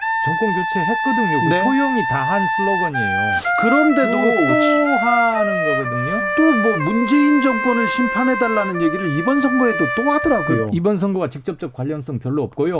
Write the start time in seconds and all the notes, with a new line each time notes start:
0.00 A5
2.93 G5
3.44 F5
3.89 E5
4.85 F5
5.34 D#5
5.83 D5
6.79 C5
8.73 D5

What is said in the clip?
정권 교체했거든요. 그 네. 효용이 다 한 슬로건이에요. 그런데도 또 하는 거거든요. 또 뭐 문재인 정권을 심판해 달라는 얘기를 이번 선거에도 또 하더라고요. 그 이번 선거와 직접적 관련성 별로 없고요.